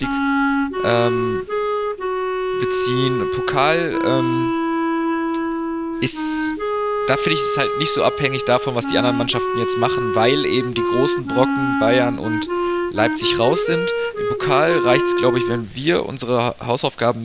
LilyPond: \new Staff \with { instrumentName = "clarinet" } { \time 4/4 \tempo 4 = 123 cis'4. fis'4. gis'4 | fis'1 | e'1~ | e'8 dis'4 gis'2~ gis'8~ |
gis'2 cis'4 fis'4~ | fis'2 f'4 cis'4~ | cis'4 dis'8 f'4 dis'8 f'8 fis'16 gis'16 | ais'4 gis'8 fis'8 f'2 | }